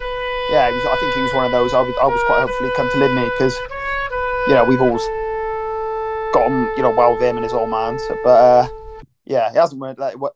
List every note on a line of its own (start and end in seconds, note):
0.00 2.05 B4
2.07 2.46 A#4
2.46 3.69 B4
3.69 4.10 C#5
4.10 4.92 B4
4.92 9.02 A4